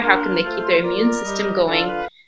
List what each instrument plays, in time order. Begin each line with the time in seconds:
0.00 bassoon A#3, clarinet D4, oboe F4, flute A#4
0.42 bassoon A3, clarinet F4, flute C5
0.81 bassoon A#3, oboe A#4, flute D5
1.23 bassoon G3, clarinet G4, flute D#5
1.64 bassoon D3, clarinet F4, oboe A4, flute F5
1.88 oboe B4